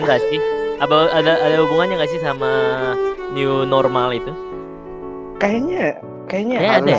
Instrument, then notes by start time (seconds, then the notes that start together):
violin
0.00 A4
0.77 B4
2.37 A4
2.79 G4
3.17 F#4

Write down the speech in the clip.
nggak sih? Apa ada ada hubungannya nggak sih sama new normal itu? Kayaknya, kayaknya Kayaknya ada ya?